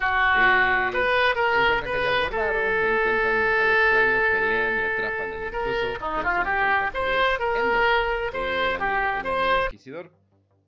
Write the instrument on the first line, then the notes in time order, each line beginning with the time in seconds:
oboe
0.00 F#4
0.93 B4
1.35 A#4
1.85 B4
2.31 A4
5.52 A#4
6.00 D#4
6.23 F4
6.44 G4
6.94 C5
7.39 A#4
8.33 C5
8.79 G4
9.23 C5